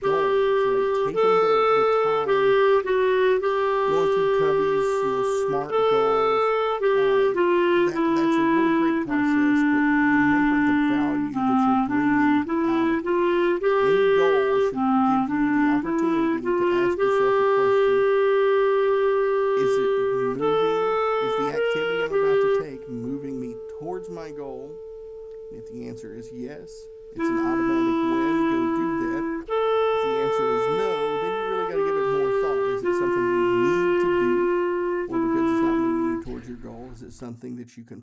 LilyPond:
\new Staff \with { instrumentName = "clarinet" } { \time 4/4 \tempo 4 = 53 g'4 a'4 g'8 fis'8 g'4~ | g'4 a'4 g'8 f'8 e'4 | d'2 c'8 d'8 e'8 f'8 | g'4 c'8 d'8 e'8 f'8 g'4~ |
g'2 a'4 ais'8 g'8 | a'1 | e'2 a'2 | g'4 f'2 e'4 | }